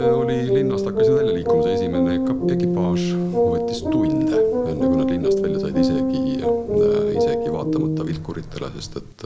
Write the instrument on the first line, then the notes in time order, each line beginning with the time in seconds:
tuba
0.00 A#3
0.47 G3
0.94 A3
1.45 A#3
1.92 C4
2.41 F3
3.33 A#3
3.84 D#4
4.31 A3
4.52 B3
4.79 C4
5.22 G3
5.74 C4
6.42 A#3
6.68 G#3
7.15 A#3
7.61 D#3